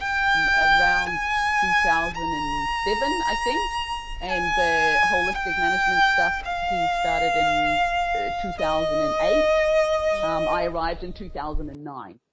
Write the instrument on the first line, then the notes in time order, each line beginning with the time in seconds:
violin
0.00 G5
1.06 G#5
2.14 A#5
4.29 G#5
5.35 G5
6.44 F5
8.58 D#5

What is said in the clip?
um, around 2007, I think, and the holistic management stuff he started in uh, 2008. Mm. Um, I arrived in 2009.